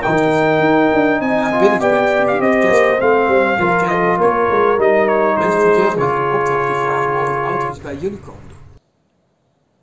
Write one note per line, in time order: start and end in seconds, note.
0.00 0.59 D#3
0.00 1.51 D#4
0.00 1.19 A#4
0.00 1.21 G5
0.59 0.89 D#4
0.93 1.20 D4
1.20 1.79 C4
1.20 1.80 D#5
1.20 1.80 G#5
1.51 1.80 F4
1.80 2.39 B3
1.80 2.97 G4
1.80 2.40 D5
1.80 2.26 G5
2.27 2.41 F5
2.39 2.69 C4
2.39 3.59 C5
2.39 3.00 D#5
2.70 2.99 A#3
2.97 3.27 A3
2.97 3.57 C4
2.97 3.87 F5
3.27 3.57 G3
3.58 4.17 F3
3.58 4.77 F4
3.58 3.89 A#4
3.87 4.17 A4
3.87 4.17 D#5
4.17 4.47 A#3
4.17 5.35 A#4
4.17 4.80 C#5
4.50 4.77 G#3
4.77 5.37 G3
4.77 5.96 D#4
4.77 5.08 D#5
5.08 5.36 C#5
5.36 5.97 G#3
5.36 7.75 G#4
5.36 5.96 C5
5.97 7.75 C#3
5.97 7.77 F4
5.97 7.75 C#5